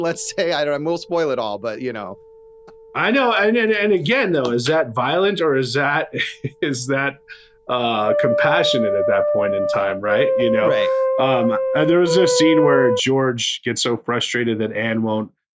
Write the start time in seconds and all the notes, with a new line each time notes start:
0.00 A4
8.05 D5
10.04 C5
12.03 B4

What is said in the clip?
Let's say I don't. We'll spoil it all, but you know. I know, and, and and again though, is that violent or is that is that uh compassionate at that point in time? Right, you know. Right. Um, and there was a scene where George gets so frustrated that Anne won't